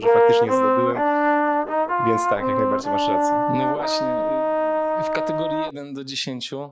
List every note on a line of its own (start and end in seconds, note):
0.02 0.47 A#3
0.47 0.94 C4
0.95 1.67 D4
1.67 1.88 D#4
1.88 2.36 F4
2.39 2.83 C4
2.83 3.78 D4
3.81 5.71 D#4